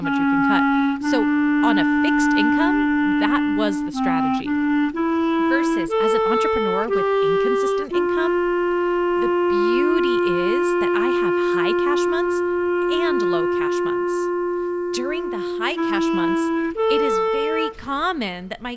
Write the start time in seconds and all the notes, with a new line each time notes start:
0.00 C#4
1.00 D4
3.92 C4
4.42 D4
4.93 E4
5.88 A4
6.87 G4
7.90 F4
15.74 E4
16.74 A4